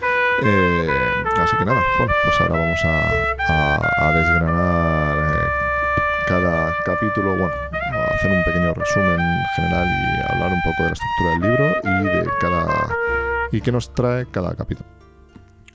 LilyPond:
\new Staff \with { instrumentName = "trumpet" } { \time 4/4 \tempo 4 = 142 b'4 c''4 b'4 a'4 | c''4 d''4 e''2 | g''4 f''4. d''4.~ | d''1~ |
d''2~ d''16 dis''16 f''16 dis''4~ dis''16~ | dis''8. d''4 g''2~ g''16~ | g''2 ais''4 dis''4 | f''8 dis''8 cis''4 c''8 ais'4. | }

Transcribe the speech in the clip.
eh, así que nada bueno pues ahora vamos a, a, desgranar eh, cada capítulo bueno hacer un pequeño resumen general y hablar un poco de la estructura del libro y de cada y qué nos trae cada capítulo